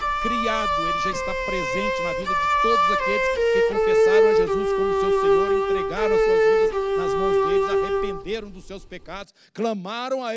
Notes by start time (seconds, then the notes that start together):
0.00 D5
1.12 C5
2.25 D5
2.99 C5
3.36 A#4
3.72 A4
4.47 G4
5.96 A4
6.72 G4